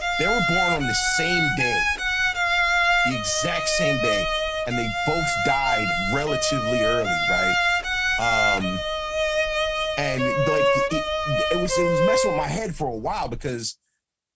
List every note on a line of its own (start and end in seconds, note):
0.00 0.78 F5
0.80 1.58 F#5
1.58 1.97 G#5
1.98 2.34 F#5
2.34 3.10 F5
3.10 4.66 D#5
4.70 6.26 F5
6.26 7.04 D#5
7.04 7.82 F5
7.83 8.20 F#5
8.20 8.59 F5
8.60 10.16 D#5
10.17 10.89 C#5
10.89 11.67 D#5
11.68 12.46 C5